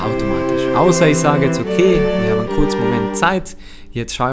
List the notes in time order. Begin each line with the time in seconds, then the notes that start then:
0.00 C3 E4 G4 C5
0.83 E3 C4
1.62 F#3 A3 A4 D5
2.45 G3 D4 G4 A#4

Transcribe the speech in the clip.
automatisch. Außer ich sage jetzt, okay, ich habe einen kurzen Moment Zeit, jetzt schaue